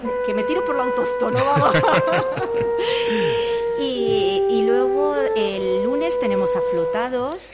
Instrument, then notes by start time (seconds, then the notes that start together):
horn
0.03 B4
1.58 C5
2.37 A#4
3.94 G4
5.12 A4
5.53 B4